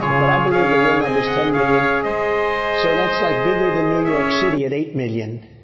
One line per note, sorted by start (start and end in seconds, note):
0.00 0.51 C#3
0.00 0.49 F4
0.00 0.51 G#4
0.00 0.51 C#5
0.49 1.02 C#4
0.49 4.56 G#4
0.49 1.03 C#5
0.49 1.00 F5
1.00 1.53 C4
1.00 1.53 D#5
1.00 1.26 G#5
1.26 1.52 F#5
1.52 2.04 C#4
1.52 2.04 C#5
1.52 2.02 F5
2.02 4.08 G#3
2.02 4.05 C5
2.02 4.04 D#5
4.04 4.58 C#4
4.04 4.56 C#5
4.04 4.55 E5